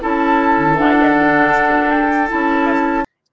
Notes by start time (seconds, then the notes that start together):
0.00 C#4 E4 A4 A5
0.77 D4 F#5
1.90 G5
2.28 C#4 E4 A5